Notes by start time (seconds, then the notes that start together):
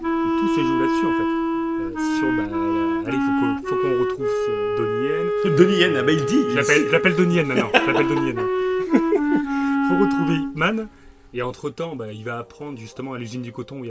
0.00 E4
1.91 D#4
2.48 E4
3.04 C#4
3.62 F#4
4.16 G#4
7.76 E4
8.32 F#4
8.86 E4
9.14 D4
9.42 C#4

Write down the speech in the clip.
Et tout se joue là-dessus, en fait. Euh, sur bah, la- allez, faut qu'on faut qu'on retrouve ce Donnie Yen. Donnie Yen, ah bah il dit. Je l'appelle- je l'appelle Donnie Yen maintenant. Je l'appelle Donnie Yen. faut retrouver Man. Et entre temps, bah, il va apprendre justement à l'usine du coton où il y